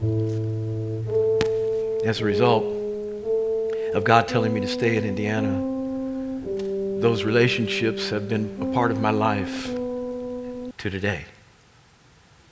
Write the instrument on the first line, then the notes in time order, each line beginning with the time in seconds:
tuba
0.00 A2
1.05 A3
2.17 G#3
3.21 A3
4.28 B3
5.35 C4
6.44 G3
8.57 C4
9.64 B3